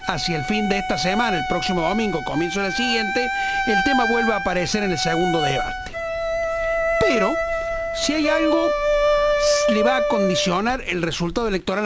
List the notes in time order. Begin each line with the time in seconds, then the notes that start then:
0.00 F#5
2.32 G5
4.71 F#5
5.93 E5
8.24 D5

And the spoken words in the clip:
hacia el fin de esta semana, el próximo domingo, comienzo la siguiente, el tema vuelva a aparecer en el segundo debate. Pero, si hay algo, le va a condicionar el resultado electoral